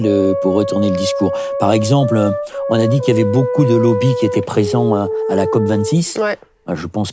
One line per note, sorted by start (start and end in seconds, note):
0.00 1.99 C#5
1.99 2.49 D5
2.51 2.99 C#5
2.99 4.49 B4
4.53 5.01 G#4
5.01 6.01 A4